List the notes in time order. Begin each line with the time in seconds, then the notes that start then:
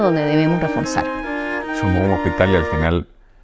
0.00 D#3 D#4 A#4 G5
0.42 D#4
0.61 D4
0.81 C4 C5 G#5
1.22 D4 F4 A#4
1.61 D#4 G5
2.07 D4 F4 A#5
2.43 A#3 D5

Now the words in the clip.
donde debemos reforzar. Somos un hospital y al final